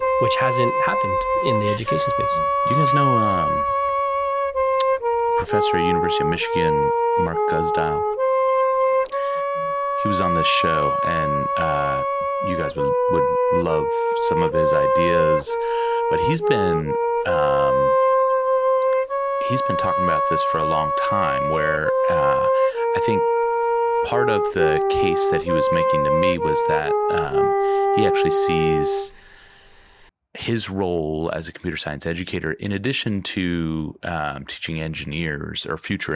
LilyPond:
\new Staff \with { instrumentName = "saxophone" } { \time 4/4 \tempo 4 = 66 c''2 cis''2~ | cis''4 c''8 ais'8 gis'4 ais'4 | gis'4 c''4 cis''2~ | cis''2 b'4 ais'4 |
c''4 ais'4 gis'8 ais'8 c''4~ | c''4 cis''2. | c''4 ais'4. gis'8 g'4 | c''4 ais'8 gis'8 g'2 | }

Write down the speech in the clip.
which hasn't happened in the education space. Do you guys know um, professor at University of Michigan, Mark Guzdial. He was on this show, and uh, you guys would would love some of his ideas. But he's been um, he's been talking about this for a long time. Where uh, I think part of the case that he was making to me was that um, he actually sees his role as a computer science educator, in addition to um, teaching engineers or future